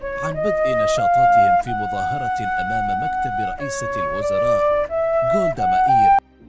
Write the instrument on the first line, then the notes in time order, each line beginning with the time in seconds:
flute
0.00 C#5
0.33 D#5
0.97 F5
1.65 F#5
3.58 C#5
4.21 D5
4.89 E5
5.56 F#5
5.87 G5